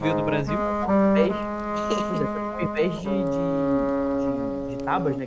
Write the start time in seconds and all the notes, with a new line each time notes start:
0.00 G#2
0.47 G#3
0.86 G3
1.28 G#3
3.04 C#3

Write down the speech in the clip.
veio do Brasil. pés. Pois é, só que ao invés de, de, de, de tábuas, né?